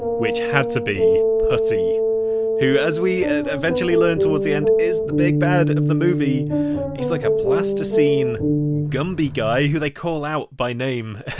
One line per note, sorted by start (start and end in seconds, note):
0.00 0.94 A#3
0.96 3.21 A3
3.21 3.43 D4
3.43 3.66 C#4
3.68 3.89 B3
3.89 4.13 A3
4.16 4.61 G3
4.61 5.09 A3
5.09 6.50 D3
6.50 6.73 D4
6.75 6.98 C#4
6.98 7.21 B3
7.22 7.43 A3
7.43 7.90 G3
7.90 8.38 A3
8.39 8.86 D3